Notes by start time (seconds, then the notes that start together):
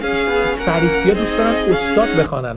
0.00 C#4 G#4 F5
0.26 B3
0.58 A#3 A#4 F#5
1.11 C4 D#4 G#4 D#5
1.70 C#4 F5
2.00 D#4 F#5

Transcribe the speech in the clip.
فریسی ها دوست دارن استاد بخوانن.